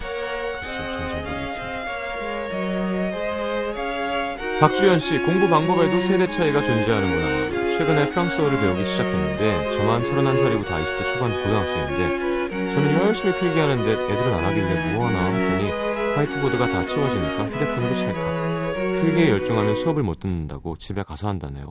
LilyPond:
<<
  \new Staff \with { instrumentName = "violin" } { \time 4/4 \tempo 4 = 96 fis''2 f''2 | dis''2 f''4 fis''4 | gis''4 ais''4 gis''4 fis''4 | f''4 fis''8 f''8 dis''2 |
cis''4 fis''4 gis''2 | fis''2 dis''4 gis''4 | fis''8 e''8 dis''8 e''8 fis''4 dis''4 | e''8 dis''8 cis''2 b'4 | }
  \new Staff \with { instrumentName = "violin" } { \time 4/4 cis''4 dis''2 cis''4~ | cis''4 c''4 cis''4 ais'8 c''8 | cis''2~ cis''8 c''8 ais'4 | gis'4 cis''2 c''4 |
gis'4 cis''4 dis''4 cis''8 b'8 | ais'4 cis''4 b'2 | ais'4 b'4 fis'2 | b'2 ais'4 fis'4 | }
  \new Staff \with { instrumentName = "viola" } { \time 4/4 ais'4 gis'2 ais'4~ | ais'4 gis'2 fis'4 | f'4 fis'8 f'8 dis'4 cis'8 dis'8 | f'8 dis'8 cis'4 ais'4 gis'8 fis'8 |
f'4 fis'2 f'4 | cis'4 fis'2 e'8 dis'8 | cis'4 gis'4 cis'4 b8 cis'8 | b4 gis'4 fis'8 e'8 dis'4 | }
  \new Staff \with { instrumentName = "cello" } { \time 4/4 ais4 c'4 cis'8 c'8 ais8 gis8 | fis4 gis4 cis'4 dis'4 | cis'4 fis4 gis4 ais8 c'8 | cis'8 c'8 ais8 gis8 fis4 gis4 |
cis4 ais4 b4 cis'4 | fis4 ais4 b4 e4 | fis4 gis4 ais4 b8 ais8 | gis8 fis8 e4 fis4 b,4 | }
>>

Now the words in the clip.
글쎄, 전 잘 모르겠습니다. 박주연 씨, 공부 방법에도 세대 차이가 존재하는구나. 최근에 프랑스어를 배우기 시작했는데 저만 31살이고 다 20대 초반 고등학생인데 저는 열심히 필기하는데 애들은 안 하길래 뭐하나 했더니 화이트보드가 다 채워지니까 휴대폰으로 찰칵. 필기에 열중하면 수업을 못 듣는다고 집에 가서 한다네요.